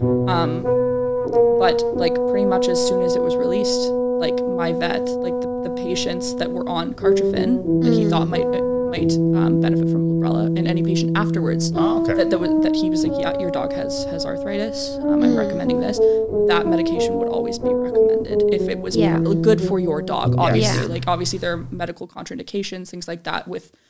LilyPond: \new Staff \with { instrumentName = "tuba" } { \time 4/4 \tempo 4 = 92 b,4 b4 ais4 b4~ | b1~ | b2~ b8. g8 fis8 e16~ | e8. b4 e2~ e16~ |
e2 e'4 dis'4 | cis'2. d'8 cis'8 | b8 a8 gis8 e'8 ais4 b8 a8 | gis8 fis8 e4 fis4 b,4 | }